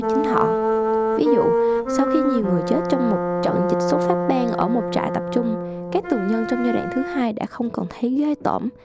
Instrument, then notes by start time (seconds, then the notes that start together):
bassoon
0.00 A3
1.23 A#3
1.84 C4
2.42 F3
6.02 F4